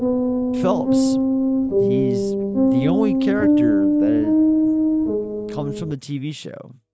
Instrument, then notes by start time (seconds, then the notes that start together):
tuba
0.00 B3
0.84 C4
1.70 G3
2.54 C4
3.39 D4
4.22 D#4
5.06 G#3